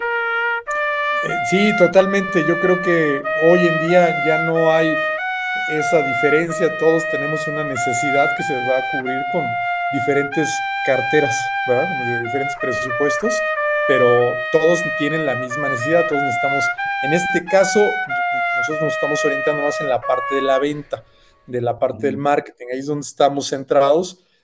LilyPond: \new Staff \with { instrumentName = "trumpet" } { \time 4/4 \tempo 4 = 93 ais'4 d''4 f''4 d''4~ | d''4 dis''4 f''4 dis''4 | fis''4 f''4 dis''2 | f''4 g''4 f''2 |
g''2. f''8 dis''8 | d''8 dis''8 d''4 dis''2 | d''8 dis''8 f''4 g''4 gis''16 fis''8. | f''4 dis''2 cis''4 | }